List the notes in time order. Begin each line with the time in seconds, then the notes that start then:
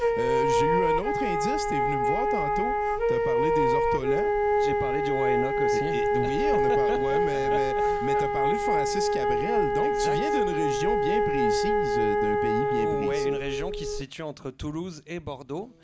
0.00 A#4
1.01 G#4
2.99 A#4
4.01 G#4